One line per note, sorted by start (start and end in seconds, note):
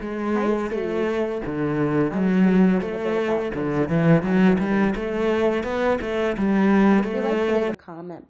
0.00 0.71 G#3
0.71 1.41 A3
1.45 2.12 D3
2.12 2.81 F#3
2.81 3.51 A3
3.54 3.89 D3
3.89 4.22 E3
4.22 4.57 F#3
4.59 4.94 G3
4.95 5.63 A3
5.63 5.98 B3
6.01 6.36 A3
6.37 7.03 G3
7.03 7.74 A3